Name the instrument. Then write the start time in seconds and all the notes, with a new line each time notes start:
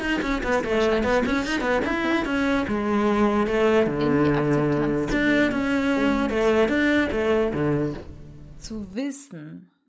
cello
0.00 D#4
0.21 C#4
0.43 B3
0.64 A3
1.03 B3
1.25 C#4
1.45 D#4
1.60 B3
1.84 E4
2.25 C#4
2.67 G#3
3.47 A3
3.86 D3
5.11 D4
5.51 C#4
6.29 A3
6.68 D4
7.11 A3
7.53 D3